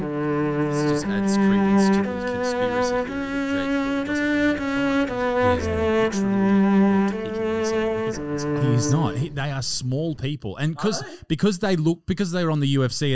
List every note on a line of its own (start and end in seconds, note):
0.00 1.02 D3
1.03 2.04 G3
2.04 3.06 B3
3.07 4.06 C#4
4.06 4.57 D4
4.58 5.08 C#4
5.08 5.58 B3
5.60 6.11 A3
6.12 7.11 G3
7.11 8.13 A3
8.16 9.18 D3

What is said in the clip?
This just adds credence to the conspiracy theory that Jake Paul doesn't know how to fight, does it? Yeah. He's literally not picking on someone his own size. He is not. He, they are small people, and because because they look because they're on the UFC